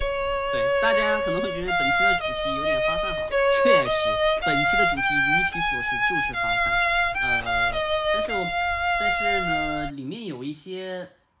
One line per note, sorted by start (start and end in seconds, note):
0.00 1.64 C#5
1.67 2.20 F5
2.20 3.30 D#5
3.30 3.84 C#5
3.84 4.39 D#5
4.41 4.96 F5
4.96 5.51 G5
5.52 6.33 G#5
6.33 7.14 F5
7.14 7.41 G5
7.45 7.72 F5
7.72 8.27 D#5
8.28 9.90 F5